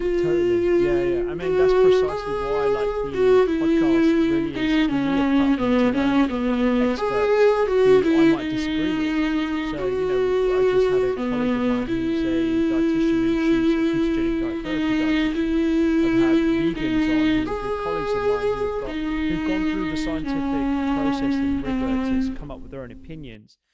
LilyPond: \new Staff \with { instrumentName = "viola" } { \time 4/4 \tempo 4 = 86 f'2 fis'4 gis'4~ | gis'8 fis'8 e'4. dis'8 cis'4 | b8 cis'8 b4 gis'4 fis'8 e'8 | dis'2 fis'2 |
b4 e'2.~ | e'4 dis'4 e'2 | dis'4 gis'2 dis'4~ | dis'4 cis'2 c'4 | }